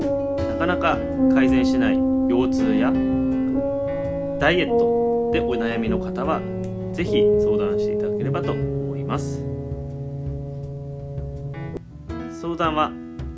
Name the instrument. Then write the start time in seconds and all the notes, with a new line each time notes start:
tuba
0.00 C#4
1.17 C4
3.53 C#4
4.67 A#3
5.87 F#3
7.06 G#3
8.21 C#3